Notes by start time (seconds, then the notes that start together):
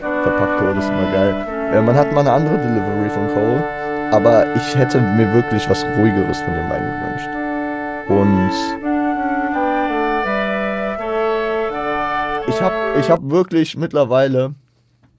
0.00 B3 D4 F#4 D5
0.73 G3 B4 E5
1.44 A3 C#4 A4
2.20 D3 D4 F#5
7.32 D4
8.04 C#4 E4 A5
8.80 D4 F#5
9.15 C#4
9.52 B3 D5 G5
9.87 A3 F#5
10.23 G3 B4 E5
10.97 A3 A4 C#5
11.69 D3 D5 F#5
12.41 A3 C#5 E5
12.81 G4